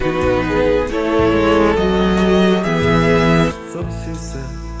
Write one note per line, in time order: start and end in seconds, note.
0.00 0.90 B3
0.00 0.88 D#4
0.00 0.42 F#4
0.00 0.88 B4
0.47 0.91 G#4
0.90 1.32 A3
0.90 1.76 E4
0.90 2.62 A4
0.90 1.76 C#5
1.32 1.76 G#3
1.76 2.64 F#3
1.76 2.65 F#4
1.76 2.63 D#5
2.62 3.52 E3
2.62 3.52 B3
2.62 3.50 G#4
2.62 3.51 E5